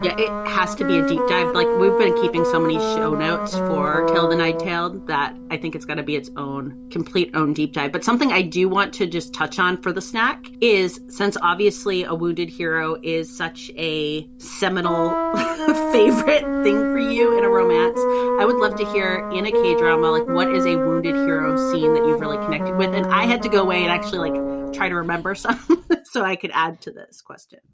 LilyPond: \new Staff \with { instrumentName = "bassoon" } { \time 4/4 \tempo 4 = 77 gis4 cis'8 b8 ais4 b8 a8 | gis8 fis8 e4 b2~ | b1~ | b1~ |
b2. e'4 | dis'4 cis'4 ais4 b4 | gis4 ais4 c'4 cis'8 c'8 | ais8 gis8 fis4 gis4 cis4 | }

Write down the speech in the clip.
Yeah, it has to be a deep dive. Like we've been keeping so many show notes for Tale of the Nine Tailed that I think it's got to be its own complete own deep dive. But something I do want to just touch on for the snack is since obviously a wounded hero is such a seminal favorite thing for you in a romance, I would love to hear in a K drama like what is a wounded hero scene that you've really connected with. And I had to go away and actually like try to remember some so I could add to this question.